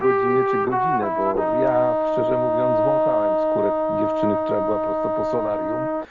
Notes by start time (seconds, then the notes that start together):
0.00 G4
0.70 F#4
1.01 E4
1.37 D#4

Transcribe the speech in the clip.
godziny czy godzinę, bo ja szczerze mówiąc wąchałem skórę dziewczyny, która była prosto po solarium